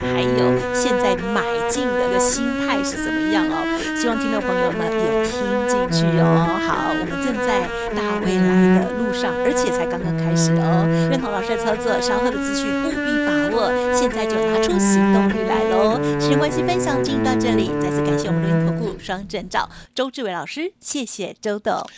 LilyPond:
\new Staff \with { instrumentName = "cello" } { \time 4/4 \tempo 4 = 102 b,4 b4 ais4 b4 | cis'4 dis'4 e'8 dis'8 cis'8 b8 | a4 b4 e4 e'8 dis'8 | cis'8 b8 ais8 gis8 fis4 b4~ |
b4 e2 ais4 | b4 cis'4 d'4 b4 | a4 g4 a4 d4 | b,4 a,4 d4 e4 | }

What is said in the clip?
还有现在买进的一个心态是怎么样哦？希望听众朋友呢有听进去哦。好，我们正在大未来的路上，而且才刚刚开始哦。认同老师的操作，稍后的资讯务必把握，现在就拿出行动力来喽。时间关系，分享进行到这里，再次感谢我们录音投顾双证照周志伟老师，谢谢周董。